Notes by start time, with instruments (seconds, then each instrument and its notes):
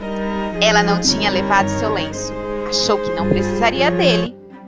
0.00 cello G3, viola D#4, violin A#4 D#5
0.51 cello F3, violin G#4
1.05 cello G3, violin A#4 C#5
1.59 cello D#3
2.11 cello G#3, violin G#4 C5
3.20 cello G3, viola F4
3.75 cello F3, violin C#5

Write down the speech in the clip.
Ela não tinha levado seu lenço, achou que não precisaria dele.